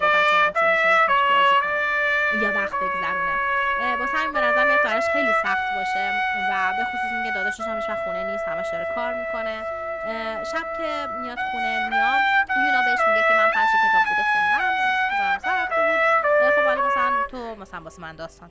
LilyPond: \new Staff \with { instrumentName = "trumpet" } { \time 4/4 \tempo 4 = 111 d''4 e''4 cis''4 d''4~ | d''4 cis''2. | d''4 e''4 fis''2~ | fis''2 e''2~ |
e''1~ | e''4 fis''4 g''4 fis''4 | e''4 a''4 gis''4 fis''4 | g''8 fis''8 e''4 d''4 cis''4 | }